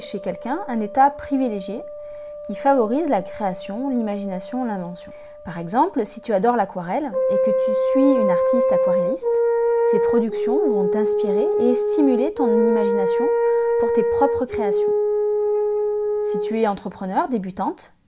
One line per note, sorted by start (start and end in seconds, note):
0.00 7.11 D5
7.11 9.22 C5
9.22 10.27 A#4
10.28 12.35 G#4
12.35 14.46 A#4
14.49 16.59 G#4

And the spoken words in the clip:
chez quelqu'un un état privilégié qui favorise la création, l'imagination, l'invention. Par exemple, si tu adores l'aquarelle et que tu suis une artiste aquarelliste, ses productions vont t'inspirer et stimuler ton imagination pour tes propres créations. Si tu es entrepreneur, débutante,